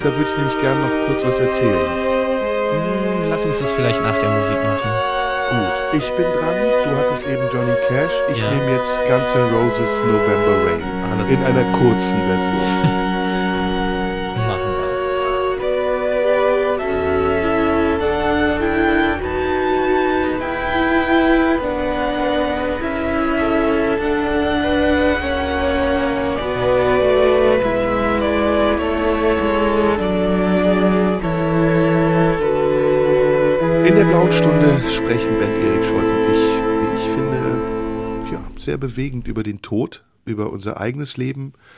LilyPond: <<
  \new Staff \with { instrumentName = "violin" } { \time 4/4 \tempo 4 = 50 dis''2. e''4 | fis''4 dis''4 cis''4 dis''4 | e''4 fis''2.~ | fis''4 d''4 e''4 fis''8 g''8 |
a''4 g''4 fis''4 e''4 | fis''2 d''4 e''8 d''8 | cis''4 d''4 cis''4 b'4~ | b'4 a'2. | }
  \new Staff \with { instrumentName = "violin" } { \time 4/4 ais'4 c''2 cis''4~ | cis''4 b'4 cis''4 b'4~ | b'4 ais'2. | cis''4 b'4 a'2 |
b'2.~ b'8 a'8~ | a'8 b'8 cis''4 b'2 | a'4. gis'8 a'2 | gis'4 e'2. | }
  \new Staff \with { instrumentName = "viola" } { \time 4/4 g'2 gis'2 | fis'1 | gis'4 cis'2. | fis'4. g'8 fis'8 e'8 d'8 e'8 |
fis'4 e'4 d'4 e'4 | d'4 cis'4 fis'4 e'4~ | e'4 d'4 e'4 fis'4 | e'8 d'8 c'2. | }
  \new Staff \with { instrumentName = "cello" } { \time 4/4 dis'4 c'4 gis4 cis'4 | ais4 b4 ais4 b4 | gis4 fis2. | ais4 b4 cis'4 d'4 |
dis'4 e'4 b4 cis'4 | d'4 ais4 b8 a8 gis4 | a8 gis8 fis4 e4 d4 | e4 a,2. | }
>>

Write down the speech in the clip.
Da würde ich nämlich gern noch kurz was erzählen. Hm, lass uns das vielleicht nach der Musik machen. Gut, ich bin dran. Du hattest eben Johnny Cash. Ich ja. nehme jetzt Guns N' Roses November Rain. Alles in klar. einer kurzen Version. machen wir. In der blauen Stunde sprechen Band Erik Scholz und ich, wie ich finde, ja, sehr bewegend über den Tod, über unser eigenes Leben